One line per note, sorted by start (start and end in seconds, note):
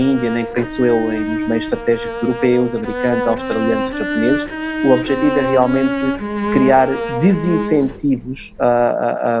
0.00 0.56 A#3
0.62 1.72 D#4
1.72 2.84 A#3
2.84 3.37 B3
3.37 3.91 C4
3.91 4.47 D4
4.49 5.05 D#4
5.06 5.62 C4
5.62 6.18 C#4
6.19 6.73 G#3
6.73 7.29 A#3
7.31 7.87 G#3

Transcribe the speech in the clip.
Índia, nem penso eu nos meios estratégicos europeus, americanos, australianos e japoneses. O objetivo é realmente criar desincentivos uh,